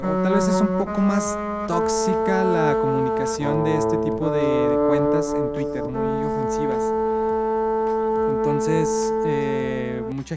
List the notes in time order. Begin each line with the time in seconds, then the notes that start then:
0.02 F#3
0.85 G#3
1.69 A3
3.39 A2
4.19 D3
5.92 A3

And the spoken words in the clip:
o tal vez es un poco más tóxica la comunicación de este tipo de, cuentas en Twitter, muy ofensivas. Entonces, eh, mucha